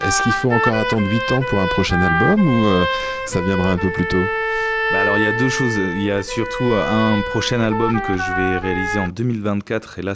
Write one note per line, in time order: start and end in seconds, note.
0.00 0.45 G4
0.50 0.72 A4
0.72 0.95 B4
0.97 1.40 C5
1.40 1.87 B4
1.89 2.36 G4
2.36 3.30 C5
3.31 3.76 B4
3.76 6.24 A4
6.27 7.69 B4
7.70 7.93 A4
7.93 8.16 G4
8.16 8.61 F#4
8.61 9.08 G#4